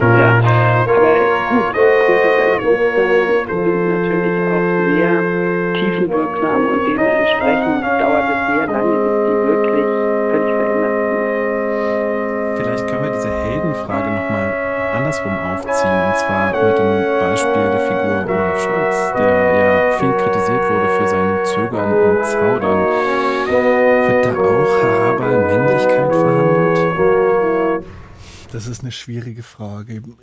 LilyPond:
<<
  \new Staff \with { instrumentName = "trumpet" } { \time 4/4 \tempo 4 = 69 ais'8 c''8 cis''4 dis''4 cis''4 | c''2. cis''4 | dis''8 f''16 fis''16 f''4 dis''2~ | dis''1 |
e''2 gis''4 fis''4~ | fis''4 e''4 dis''4 cis''4~ | cis''4 b'4 cis''4 dis''4 | cis''4 b'4 cis''2 | }
  \new Staff \with { instrumentName = "horn" } { \time 4/4 f'4 ais'4 c''4 ais'4 | a'2. ais'4 | gis'1~ | gis'1~ |
gis'2 cis''2~ | cis''4 ais'4 b'4 ais'4~ | ais'4 gis'4 fis'2~ | fis'8 e'8 dis'4 gis'4 fis'8 e'8 | }
  \new Staff \with { instrumentName = "trombone" } { \time 4/4 cis'8 dis'8 f'4 fis'4 f'4~ | f'1 | dis'4 cis'4 c'2~ | c'1 |
cis'2 e'4 cis'4~ | cis'4 fis'2.~ | fis'4 dis'8 e'8 dis'8 cis'8 b4 | ais4 b2 ais4 | }
  \new Staff \with { instrumentName = "tuba" } { \time 4/4 ais,4 ais4 a4 ais4 | f2. ais8 c'8 | cis'8 c'8 cis'4 gis2~ | gis1 |
cis'2. a4 | ais4 fis4 b4 fis4~ | fis4 gis4 ais4 b4 | fis4 gis8 fis8 e4 fis4 | }
>>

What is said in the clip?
Mhm. Ja. Aber gut, kulturelle Muster sind natürlich auch sehr tiefenwirksam und dementsprechend dauert es sehr lange, bis die wirklich völlig verändert sind. Vielleicht können wir diese Heldenfrage nochmal andersrum aufziehen und zwar mit dem Beispiel der Figur Olaf Scholz, der ja viel kritisiert wurde für sein Zögern und Zaudern. Wird da auch, Herr Haberl, Männlichkeit verhandelt? Das ist eine schwierige Frage.